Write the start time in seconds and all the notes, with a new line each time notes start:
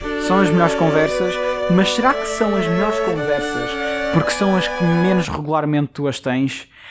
0.00 D4 F#4 A4 D5
0.52 C#4
1.05 B3 B4
1.57 D5
2.09 A3 A4 E5
2.63 C#5
3.16 D4 D5 F#5
3.67 C#4
4.21 B3 B4 G#5